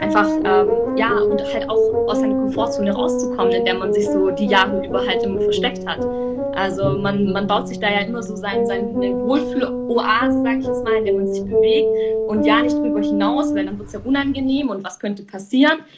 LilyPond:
\new Staff \with { instrumentName = "tuba" } { \time 4/4 \tempo 4 = 141 dis'4 gis8 ais8 c'8 gis8 cis'4 | a8 ais8 c'4 cis'4 b4 | ais4 gis8 d'8 cis'8 b8 cis'8 b8 | ais8 gis8 fis4 b4 cis'4 |
cis4 fis2. | ais4 b2. | c'4 b8 a8 g4 a4~ | a4 d'2. | }